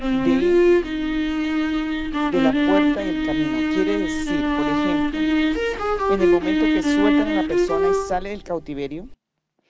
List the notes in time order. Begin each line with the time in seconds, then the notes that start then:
0.00 C4
0.40 F4
0.83 D#4
2.13 D4
2.32 C4
2.53 D4
2.98 D#4
4.26 D4
5.13 D#4
5.55 A#4
5.79 G#4
5.99 G4
6.19 F4
6.41 D#4
6.83 D4
7.25 D#4
7.50 F4
7.68 G4